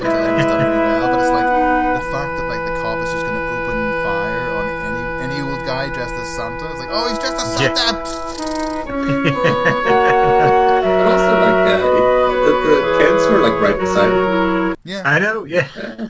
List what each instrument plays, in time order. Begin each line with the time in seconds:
0.00 bassoon G#3, clarinet E4, oboe B4, flute E5
0.99 bassoon B3, flute F#5
1.50 clarinet D#4
1.97 bassoon E3, clarinet E4, flute G#5
6.87 bassoon E4
8.37 bassoon D#4
8.85 bassoon C#4, oboe C#5
9.33 bassoon B3
9.83 bassoon A#3, clarinet F#4, flute F#5
10.81 bassoon F#3, oboe A#4, flute E5
11.78 bassoon B3, oboe B4, flute D#5
12.29 flute C#5
12.80 bassoon E3, clarinet G#4
13.76 bassoon F#3, clarinet F#4, oboe A#4
14.27 clarinet E4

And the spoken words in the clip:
until then it was done really well, but it's like the fact that like the cop is just going to open fire on any any old guy dressed as Santa. It's like, oh, he's dressed as Yeah. Santa. I know. and also, like uh, it, the the kids were like right beside him. Yeah, I know, yeah.